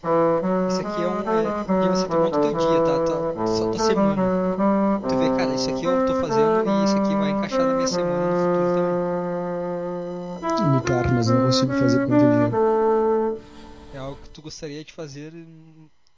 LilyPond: \new Staff \with { instrumentName = "bassoon" } { \time 4/4 \tempo 4 = 144 e4 fis4 gis4 a8 gis8 | fis4 e8 d8 e2 | a,4 a8 g8 fis4 g4 | c2 c'4 a4 |
g2 c'4 f4~ | f1~ | f4 e'4 f'4 c'4 | cis'4 d'4 a2 | }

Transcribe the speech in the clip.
Isso aqui é um. É, digamos assim, tu monta o teu dia, tá? Tua, tua, tua semana. Tu vê, cara, isso aqui eu tô fazendo e isso aqui vai encaixar na minha semana no futuro também. Lutar, mas eu não consigo fazer porque não tenho dinheiro. É algo que tu gostaria de fazer.